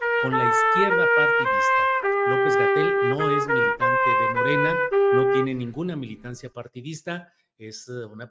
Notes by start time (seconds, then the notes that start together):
0.00 A#4
0.31 A4
0.89 A#4
1.44 C5
2.03 G4
3.19 G#4
3.48 A#4
3.80 C5
4.35 B4
4.91 G4